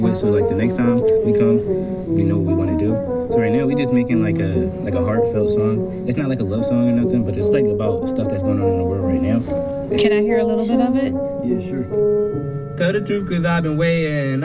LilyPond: \new Staff \with { instrumentName = "tuba" } { \time 4/4 \tempo 4 = 146 fis8 gis8 ais8 fis8 b8 a8 gis4 | fis4 e4 e'8 dis'8 cis'8 b8 | ais4 b4 e4 fis4 | b8 ais8 gis4 fis2 |
cis'4 fis4 gis4 ais8 c'8 | cis'8 c'8 ais4 c'4 cis'4 | gis4 ais4 c'4 cis'4 | fis4 gis4 cis2 | }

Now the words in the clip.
with. So like the next time we come, we know what we want to do. So right now we just making like a like a heartfelt song. It's not like a love song or nothing, but it's like about stuff that's going on in the world right now. Can I hear a little bit of it? Yeah, sure. Tell the truth, cause I've been waiting.